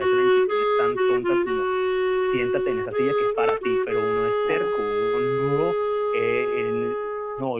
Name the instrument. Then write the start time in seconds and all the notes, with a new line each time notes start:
clarinet
0.00 F#4
0.47 G#4
0.94 F#4
1.21 F4
1.44 F#4
2.90 G#4
3.34 A4
3.61 F#4
3.86 G#4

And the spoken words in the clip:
veces la intuición es tan tonta como siéntate en esa silla que es para ti, pero uno es terco, no, eh, no,